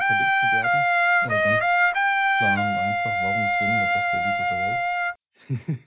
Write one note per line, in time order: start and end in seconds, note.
0.00 0.63 G5
0.63 1.28 F5
1.29 1.60 D#5
1.60 1.92 F5
1.94 2.56 G5
2.56 5.14 F5